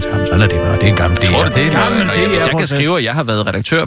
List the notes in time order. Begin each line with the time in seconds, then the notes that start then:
0.00 D4 F4 A4 D5
0.47 C4
1.01 A#3 D5
1.27 A3
1.51 G3 A#4 E5
2.02 A3 A4 C#5
2.30 G4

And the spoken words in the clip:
til ham. Så er det bare. Det er en gammel Jeg tror DR. du det, når, gammel når, jeg, hvis jeg kan skrive, at jeg har været redaktør